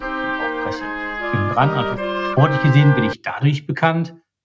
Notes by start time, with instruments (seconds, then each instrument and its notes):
0.00 bassoon C4, clarinet D#4, oboe G4, flute C5
0.39 bassoon A#3
0.80 bassoon G#3, oboe G#4
1.17 clarinet F4, flute D5
1.56 bassoon G3, clarinet G4, oboe A#4, flute D#5
1.97 clarinet F4, oboe C5, flute D5
2.36 bassoon C4, clarinet D#4, oboe G4, flute C5
2.74 bassoon A#3, clarinet D4